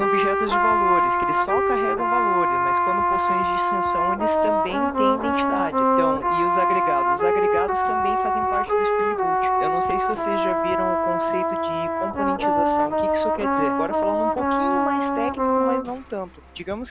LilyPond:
\new Staff \with { instrumentName = "trombone" } { \time 4/4 \tempo 4 = 121 g'4 f'2 g'4 | f'1~ | f'8 dis'4 cis'8 c'8 cis'4 c'8~ | c'8 f'2 gis'4 fis'8~ |
fis'4. gis'4 fis'4.~ | fis'8 e'2.~ e'8~ | e'8 cis'8 d'4 dis'4 cis'4 | dis'4 cis'2 c'4 | }